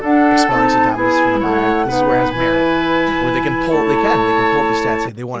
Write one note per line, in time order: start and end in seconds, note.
0.00 0.48 D4
0.00 0.49 D4
0.00 0.92 A4
0.00 0.47 F#5
0.47 0.94 C4
0.47 0.95 D#4
0.47 0.92 A5
0.92 1.41 B3
0.92 1.86 E4
0.92 1.40 G#4
0.92 1.38 G#5
1.40 1.88 A3
1.40 1.86 C#5
1.40 2.30 F#5
1.86 2.34 B3
1.86 2.32 D#4
1.86 3.69 B4
2.30 3.72 E3
2.30 5.09 E4
2.30 3.69 G#5
3.69 5.09 A3
3.69 5.08 C#5
3.69 5.09 A5